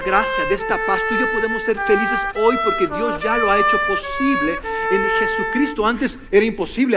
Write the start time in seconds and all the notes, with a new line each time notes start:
0.00 C5
0.58 A4
1.75 G4
2.34 E5
2.89 D4
3.20 D5
4.02 C#5
4.63 A4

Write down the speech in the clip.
gracia, de esta paz. Tú y yo podemos ser felices hoy porque Dios ya lo ha hecho posible en Jesucristo. Antes era imposible